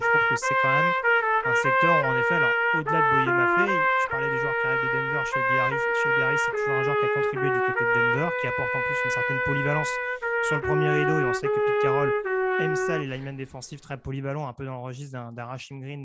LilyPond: \new Staff \with { instrumentName = "trumpet" } { \time 4/4 \tempo 4 = 147 ais'4 c''4. ais'8 a'8 ais'8 | c''4 ais'2 a'4 | f'4 c''4 ais'2~ | ais'4 c''4 ais'2 |
gis'2 fis'4 ais'4 | b'1~ | b'4 ais'4 fis'2 | gis'2 fis'2 | }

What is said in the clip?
je trouve que c'est quand même un secteur où, en effet, alors au-delà de Boyer Maffei, je parlais des joueurs qui arrivent de Denver. Shelby Harris, Shelby Harris c'est toujours un joueur qui a contribué du côté de Denver, qui apporte en plus une certaine polyvalence sur le premier rideau. Et on sait que Pete Carroll aime ça, les linemen défensifs très polyvalents, un peu dans le registre d'un Rashim Green,